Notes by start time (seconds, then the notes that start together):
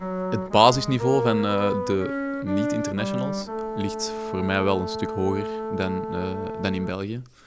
0.00 F#3
0.49 G#3
0.98 A#3
1.47 B3
1.97 C#4
2.45 D4
2.95 G3
3.46 A3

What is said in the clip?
het basisniveau van de niet-internationals ligt voor mij wel een stuk hoger dan, dan in België.